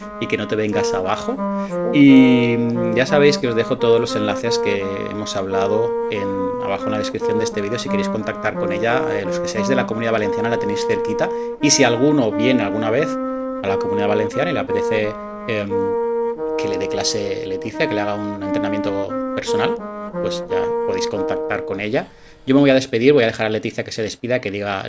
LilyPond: \new Staff \with { instrumentName = "bassoon" } { \time 4/4 \tempo 4 = 88 gis4 ais8 gis8 g8 f8 dis4 | f8 g8 gis8 ais8 c'8 ais8 gis4 | ais4 b4 c'8 ais8 gis8 g8 | gis8 f8 dis8 f8 g8 gis8 ais4~ |
ais4 dis'4 d'4 c'4 | ais4 c'8 ais8 gis4 ais4 | dis2 dis'4 d'4 | c'8 ais8 gis8 f8 ais4 dis4 | }